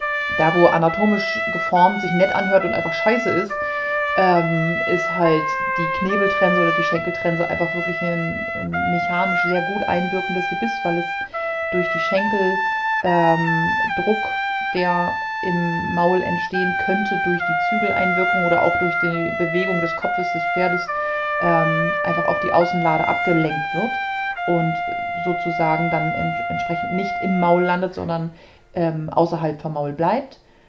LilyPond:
\new Staff \with { instrumentName = "trumpet" } { \time 4/4 \tempo 4 = 69 d''4 e''4 fis''4 e''4 | d''4 e''4 c''4 d''4 | e''2 f''4 g''4~ | g''4 e''4 a''4 ais''8 a''8 |
g''4 a''2 g''4 | f''2 e''4 f''4 | d''2 f''4 g''4 | f''1 | }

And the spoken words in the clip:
da, wo anatomisch geformt sich nett anhört und einfach scheiße ist, ähm, ist halt die Knebeltrense oder die Schenkeltrense einfach wirklich ein mechanisch sehr gut einwirkendes Gebiss, weil es durch die Schenkel ähm, der im Maul entstehen könnte, durch die Zügeleinwirkung oder auch durch die Bewegung des Kopfes des Pferdes ähm, einfach auf die Außenlade abgelenkt wird und sozusagen dann entsprechend nicht im Maul landet, sondern ähm, außerhalb vom Maul bleibt.